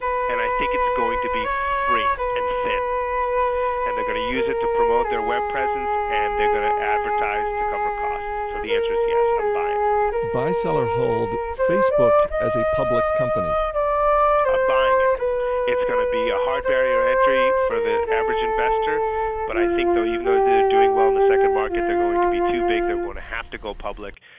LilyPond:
\new Staff \with { instrumentName = "flute" } { \time 4/4 \tempo 4 = 83 b'2 cis''4 b'4~ | b'2 ais'4 gis'4~ | gis'1 | ais'4 gis'4 ais'2 |
c''8 d''8 dis''2 d''4 | c''4 b'2 c''4~ | c''8 ais'8 a'2 f'4 | g'2 f'2 | }